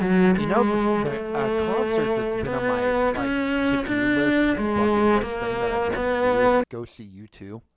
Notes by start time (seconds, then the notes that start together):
0.00 F#3
0.36 G#3
1.06 A3
2.45 B3
3.16 C#4
3.87 D4
4.57 G#3
5.21 A#3
5.95 B3